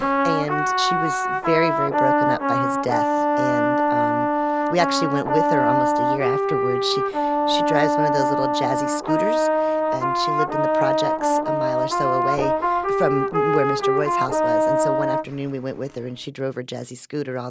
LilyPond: \new Staff \with { instrumentName = "trombone" } { \time 4/4 \tempo 4 = 126 cis'4 fis'2 e'4 | d'4 cis'4 d'2~ | d'2 cis'4 d'4~ | d'4 g'2 d'4~ |
d'2. dis'4~ | dis'4 f'4 dis'4. d'8 | dis'4 f'4 dis'8 f'8 g'4 | gis'4 g'8 f'8 dis'2 | }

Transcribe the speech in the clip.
And she was very, very broken up by his death. And um, we actually went with her almost a year afterwards. She she drives one of those little jazzy scooters, and she lived in the projects a mile or so away from where Mr. Roy's house was. And so one afternoon we went with her, and she drove her jazzy scooter all